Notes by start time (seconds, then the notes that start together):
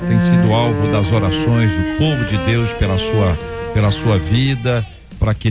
0.00 F3
0.51 D3
1.02 D#3
1.52 D#4
2.07 D4
2.31 C4
2.55 A#3
2.83 A3
3.33 A#3
3.83 D#3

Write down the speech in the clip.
tem sido alvo das orações do povo de Deus pela sua, pela sua vida, para que